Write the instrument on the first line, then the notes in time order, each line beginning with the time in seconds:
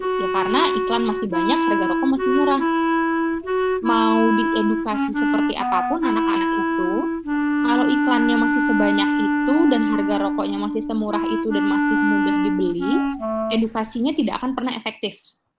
clarinet
0.00 F#4
1.29 E4
2.15 F#4
2.56 E4
3.43 F#4
3.80 E4
4.89 C#4
5.10 D4
5.56 B3
5.97 E4
7.23 D4
11.07 E4
11.46 D4
12.76 C#4
13.17 A3